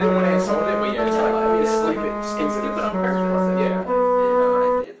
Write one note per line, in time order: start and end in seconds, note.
0.00 0.46 F#3
0.46 0.94 G#3
0.97 1.94 A3
1.94 2.91 G#3
2.92 3.85 F#3
3.85 4.82 B3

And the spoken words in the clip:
didn't want to insult it, but yeah, it's No, like I mean, it's, it's like- stupid. it's stupid. It's stupid on purpose. It's I funny. feel Yeah, like you know, I, it,